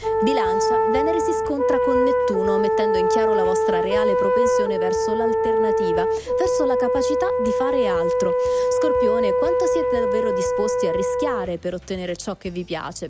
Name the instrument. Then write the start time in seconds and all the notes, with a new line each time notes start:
horn
0.02 A4
1.57 B4
2.33 A4
3.89 B4
4.65 A4
6.26 B4